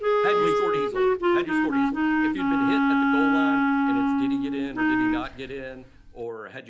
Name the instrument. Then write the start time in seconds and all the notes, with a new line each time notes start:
clarinet
0.00 G#4
0.92 F#4
1.20 F4
1.44 D#4
1.68 C#4
1.92 D#4
2.34 C#4
4.73 D#4